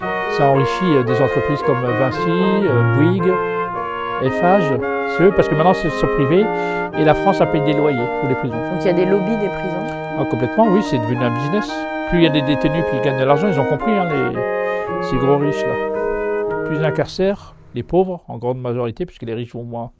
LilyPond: <<
  \new Staff \with { instrumentName = "trumpet" } { \time 4/4 \tempo 4 = 113 dis''4 cis''4 dis''4 cis''8 dis''8 | c''4 ais'4 c''4 cis''4 | dis''4 f''4 dis''2 | f''4 g''4 f''2 |
g''1 | ais''4 gis''4 g''4 gis''4~ | gis''4 fis''4 f''4 dis''4 | cis''4 dis''4 b'4 ais'4 | }
  \new Staff \with { instrumentName = "horn" } { \time 4/4 ais'2 c''4 ais'8 c''8 | a'4 f'4 a'4 ais'4 | gis'2 ais'4 gis'4~ | gis'4 g'4 c''4 ais'4~ |
ais'1~ | ais'2. c''4~ | c''4 ais'4 gis'8 ais'8 c''4 | cis''8 b'8 ais'4. gis'4 g'8 | }
  \new Staff \with { instrumentName = "trombone" } { \time 4/4 fis'4 f'4 fis'8 f'4 fis'8 | f'8 dis'8 cis'4 f'2 | dis'4 cis'2 c'4 | d'4 dis'2 d'4 |
dis'1 | f'8 dis'8 f'4 dis'2~ | dis'4 cis'8 dis'8 f'8 fis'8 gis'4~ | gis'4 dis'2. | }
  \new Staff \with { instrumentName = "tuba" } { \time 4/4 fis8 gis8 ais4 a4 ais8 dis8 | f4 ais,4 f4 ais4 | c'4 cis'4 g4 gis4 | f4 dis4 gis4 ais4 |
dis2. dis'4 | d'2 dis'4 c'4 | gis4 ais8 c'8 cis'4 fis4 | f4 g4 gis4 dis4 | }
>>